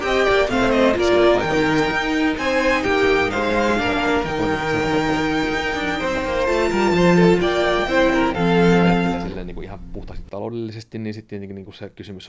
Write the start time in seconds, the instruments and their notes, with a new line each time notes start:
0.00 cello C4, viola G4, violin D#5 G5
0.25 cello A#3, violin D5
0.48 cello A3, viola C4, violin C5 F5
0.70 violin D#5
0.93 cello A#3, viola F4, violin A#4 D5
1.39 cello D#3, violin G5
1.46 viola D#4
1.90 cello D#4
2.37 cello C4, violin C5 G#5
2.82 cello A#3, violin G4 G5
3.30 cello G#3, violin C5 F5
3.77 cello A#3, viola D4, violin A#4
4.24 cello D#3, viola D#4, violin G5
5.53 cello D#4
5.75 cello D4
5.98 cello C4, violin C5
6.24 cello A#3
6.46 cello A3, viola F4, violin A5
6.69 cello G3, violin A#4
6.91 cello F3, violin C5
7.16 violin A4
7.40 cello A#3, violin D5 G5
7.87 cello C4, viola E4, violin C5
8.14 violin A#4
8.34 cello F3, viola C4, violin A4 F5